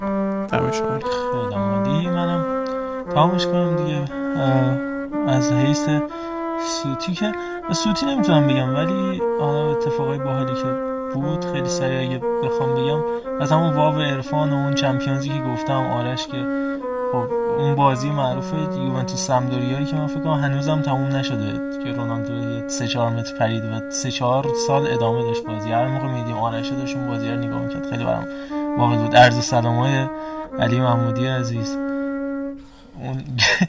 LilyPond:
\new Staff \with { instrumentName = "bassoon" } { \time 4/4 \tempo 4 = 59 g8 a8 b8 g8 c'4 f4 | cis'4 d'4 e'4 f'8 e'8 | d'8 c'8 ais4 c'4 f4 | ais4 c'4 cis'4 dis'4 |
cis'8 b8 ais8 gis8 fis4 cis'4~ | cis'1 | ais4 dis'4 cis'2 | d'4 dis'4 c'4 cis'4 | }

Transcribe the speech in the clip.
دم شما. خیلی عالی. منم تمامش کنم دیگه از حیث سوتی که به سوتی نمی‌تونم بگم ولی حالا اتفاقای باحالی که بود خیلی سریع اگه بخوام بگم از همون واو عرفان و اون چمپیونزی که گفتم آرش که خب اون بازی معروف یوونتوس سمدوریایی که من فکر کنم هنوزم تموم نشده که رونالدو یه سه چهار متر پرید و سه چهار سال ادامه داشت بازی. هر موقع میدیم آرش داشت اون بازی رو نگاه می‌کرد. خیلی برام باحال بود. عرض سلامای علی محمودی عزیز. اون